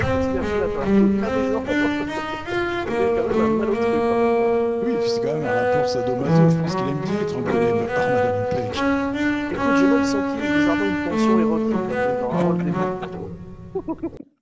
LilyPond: \new Staff \with { instrumentName = "double bass" } { \time 4/4 \tempo 4 = 146 c'4 gis4 g4 c'4 | d'4 dis'4 f'4 ais4 | a4 ais2.~ | ais4~ ais16 b2 e8.~ |
e16 fis4 gis4 ais4 b8.~ | b4~ b16 cis'4 d'4 cis'8.~ | cis'4~ cis'16 d'4.~ d'16 a4~ | a8 fis8 b4 f4 fis4 | }